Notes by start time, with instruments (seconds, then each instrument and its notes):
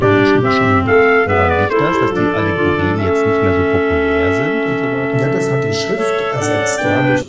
0.00 tuba G3, clarinet D4 G4, trumpet D5
0.41 clarinet C4, tuba C4, trumpet E5
0.85 tuba A3, clarinet A4, trumpet F5
1.25 tuba G#3, clarinet B3 B4, trumpet E5
1.49 trumpet D5
1.70 tuba A3, clarinet E4 A4, trumpet C5
1.92 tuba G3
2.10 tuba F3, clarinet D4, trumpet D5
2.33 tuba E3, clarinet E4
2.55 tuba D3, clarinet F4
2.76 tuba F3, clarinet D4
2.95 tuba A3, clarinet C#4, trumpet E5
5.95 clarinet A4 C#5
6.34 tuba D4, clarinet D5, trumpet F#5
6.56 tuba C#4
6.77 tuba B3, clarinet D4, trumpet G5
7.01 clarinet B4